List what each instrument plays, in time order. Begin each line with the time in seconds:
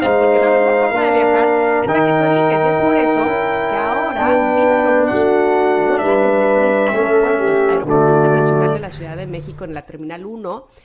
0.00 tuba G#3, trombone D#4, horn C5, trumpet F5
0.90 tuba A#3, trombone D4, horn A#4
1.85 tuba D#3, trombone D#4, trumpet G5
2.79 tuba D#4
3.25 tuba C#4, trombone E4
4.16 tuba B3, trombone D4, horn B4
5.06 tuba A3, horn F#4, trumpet F#5
5.97 tuba G3, horn B4, trumpet E5
6.92 tuba A3, trombone C#4, horn A4
7.38 horn G4
7.83 tuba D3, trombone A3, horn F#4, trumpet D5